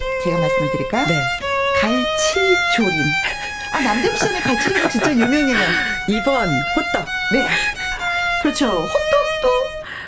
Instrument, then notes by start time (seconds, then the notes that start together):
violin
0.00 C5
0.93 F5
1.40 C#5
1.86 D#5
2.33 F5
2.80 G5
3.28 G#5
5.16 F#5
6.12 F5
7.06 F#5
7.51 G#5
7.75 F#5
7.99 F5
8.44 D#5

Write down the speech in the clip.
제가 말씀을 드릴까요? 네. 갈치조림. 아, 남대문 시장에 갈치조림 진짜 유명해요. 2번 호떡. 네. 그렇죠. 호떡도